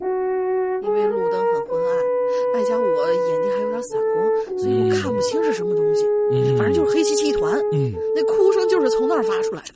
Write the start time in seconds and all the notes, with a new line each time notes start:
0.01 F#4
0.83 G#4
1.10 A#4
1.68 B4
3.90 A4
4.47 F#4
5.04 B4
5.31 A4
5.56 G#4
7.92 A4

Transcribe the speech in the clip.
因为路灯很昏暗，外加我眼睛还有点散光，所以我看不清是什么东西。嗯，反正就是黑漆漆一团。嗯，那哭声就是从那儿发出来的。